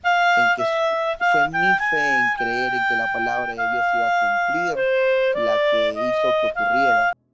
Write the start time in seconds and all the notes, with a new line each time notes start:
0.03 F5
0.57 E5
1.19 F5
1.52 G5
1.79 G#5
2.36 G5
3.56 F5
4.74 C5
5.34 D5
5.94 D#5
6.54 F5